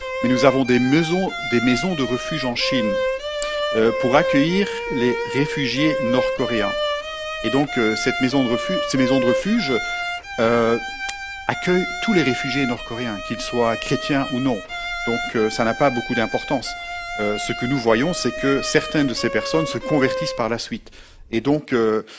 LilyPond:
\new Staff \with { instrumentName = "violin" } { \time 4/4 \tempo 4 = 94 c''4 g''4 f''4 dis''4 | c''4 d''4 c''4 ais'4~ | ais'4 c''4 d''4 dis''4 | f''4 d''4 c''8. dis''16 f''4 |
g''2 f''2 | dis''2. f''4 | g''2 f''2 | dis''2 cis''4 c''4 | }